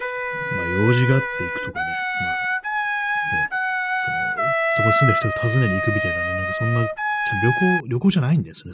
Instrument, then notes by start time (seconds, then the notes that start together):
trumpet
0.00 B4
1.74 F#5
2.62 G#5
3.50 F#5
4.37 E5
5.21 D#5
6.96 G#5